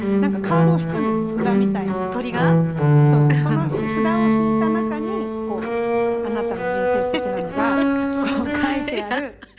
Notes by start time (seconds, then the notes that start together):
0.00 G3
0.49 E3
0.92 A3
1.42 G3
1.88 F#3
2.37 E3
2.78 D3
3.76 A3
5.64 A#3
6.57 B3
7.50 C#4
8.45 D4